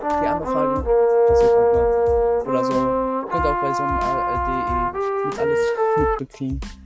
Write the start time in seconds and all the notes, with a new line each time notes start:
0.00 D4
0.44 C4
0.83 A#3
2.44 C4
3.30 F4
4.93 G4
5.37 A#4
5.76 A4